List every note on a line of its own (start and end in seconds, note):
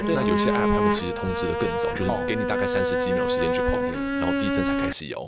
0.00 0.97 G#3
0.97 1.96 A#3
1.97 3.93 B3
3.93 4.91 C#4